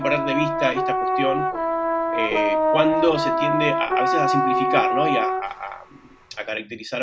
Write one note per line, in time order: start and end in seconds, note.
0.00 0.75 E4
0.75 1.53 F#4
1.53 2.31 E4
2.33 3.11 D#4
3.12 3.90 E4
3.90 5.45 F#4